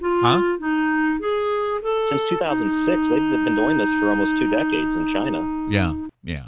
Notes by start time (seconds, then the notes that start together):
0.00 F4
0.58 D#4
1.19 G#4
1.81 A4
2.45 D#4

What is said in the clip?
huh? Since 2006, they've been doing this for almost two decades in China. Yeah, yeah.